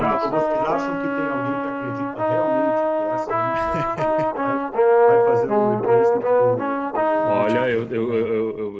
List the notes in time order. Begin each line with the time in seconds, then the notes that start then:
0.00 E4
0.31 D#4
0.71 C#4
2.18 D#4
3.29 E4
3.98 D#4
4.36 C#4
4.74 A#3
5.47 G#3
5.84 A#3
6.21 B3
6.57 C#4
6.95 D#4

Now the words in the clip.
ignorado. Vocês acham que tem alguém que acredita realmente que essa uma dessas duas vai, vai fazer o replacement do. do Olha, eu, eu, eu, eu,